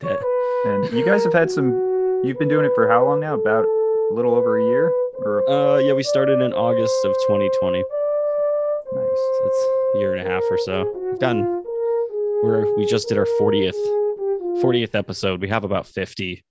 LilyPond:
\new Staff \with { instrumentName = "horn" } { \time 4/4 \tempo 4 = 129 cis''8 b'4. ais'4 fis'4~ | fis'4 b'2 a'4~ | a'4 b'2 c''4~ | c''4 d''4 c''2~ |
c''4 d''2 c''4~ | c''2 ais'4 gis'8 fis'8 | f'4 ais'4 gis'2 | ais'4. gis'4 g'8 f'4 | }